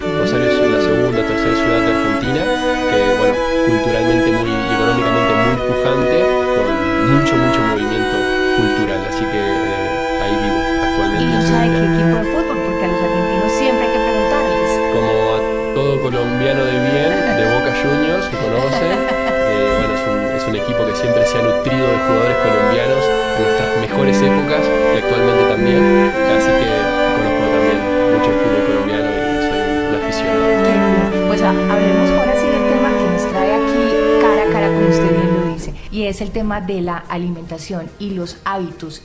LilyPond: <<
  \new Staff \with { instrumentName = "violin" } { \time 4/4 \tempo 4 = 54 d''4 e''4 fis''4 gis''4 | fis''8 e''8 dis''4 e''4 fis''4 | g''2. a''4~ | a''2~ a''8 g''4.~ |
g''8 e''2 d''4 e''8~ | e''8 fis''4 g''2~ g''8~ | g''2 fis''4 e''4 | d''2 cis''4 b'4 | }
  \new Staff \with { instrumentName = "violin" } { \time 4/4 a'2 b'2 | cis''4 b'4. ais'8 b'4~ | b'2. c''4~ | c''2~ c''8 d''4.~ |
d''8 c''2 d''4 c''8~ | c''4. b'8 c''8 d''8 b'8 c''8 | d''8 c''8 b'4 a'2~ | a'4 b'4 a'2 | }
  \new Staff \with { instrumentName = "viola" } { \time 4/4 fis'4 e'4 dis'4 e'4 | cis'4 fis'4 e'4 fis'4 | e'1~ | e'2~ e'8 d'4.~ |
d'8 g'2.~ g'8~ | g'8 a'4 d'4 g'8 f'8 e'8 | d'2. cis'4 | d'8 cis'8 b4 cis'8 d'8 e'4 | }
  \new Staff \with { instrumentName = "cello" } { \time 4/4 d'4 cis'4 b4 e'4 | ais4 b4 cis'4 dis'4 | e'2 e4 a4~ | a2~ a8 b4.~ |
b8 c'2 b4 c'8 | b8 a4 g8 a8 b8 g8 c'8 | b8 a8 b8 cis'8 d'4 a8 g8 | fis4 gis4 a4 e4 | }
>>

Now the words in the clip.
Rosario es la segunda, tercera ciudad de Argentina, que, bueno, culturalmente muy y económicamente muy pujante, con mucho, mucho movimiento cultural. Así que eh, ahí vivo actualmente. ¿Y de qué equipo de fútbol? Porque a los argentinos siempre hay que preguntarles. Como a todo colombiano de bien, de Boca Juniors, que conocen, que bueno, es un, es un equipo que siempre se ha nutrido de jugadores colombianos en nuestras mejores épocas y actualmente también, así que conozco también mucho el fútbol colombiano y soy un, aficionado. Qué bien, pues hablemos ahora sí del tema que nos trae aquí cara a cara, como usted bien lo dice, y es el tema de la alimentación y los hábitos